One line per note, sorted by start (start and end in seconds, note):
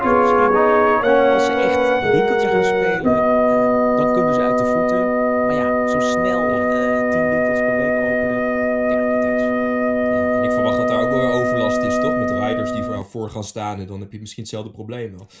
0.00 1.01 B3
0.00 0.50 F4
0.00 1.00 G#4
0.00 1.03 C#5
0.53 1.03 D#4
1.00 2.01 A#3
1.00 2.02 C#4
1.00 1.50 C#5
1.00 3.03 F#5
1.53 2.03 B4
2.02 2.50 G#3
2.02 13.01 F#4
2.02 3.00 A#4
2.50 3.00 F#3
3.00 13.01 B3
3.00 13.00 B4
3.00 13.01 D#5